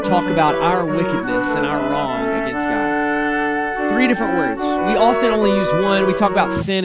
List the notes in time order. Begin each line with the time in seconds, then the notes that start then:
0.00 G3 D4 B4
0.23 F#3
0.44 E3 G4 C#5
0.86 F#3 F#4 A#4
1.06 E4
1.22 B3 D4 F#4 B4
1.47 A3
1.67 G#3 B4 E5
2.06 C#4 A4
2.13 A3
2.50 D3 D4 F#5
3.72 D4 F#4
4.13 C#4 E4 G5
4.53 D4 F#4 F#5
4.76 B4
4.96 A#3 C#5 E5
5.38 B3 B4 D5
5.80 E3 G4 C#5
6.22 F#3 F#4 A#4
6.42 E4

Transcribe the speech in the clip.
talk about our wickedness and our wrong against God. Three different words. We often only use one. We talk about sin,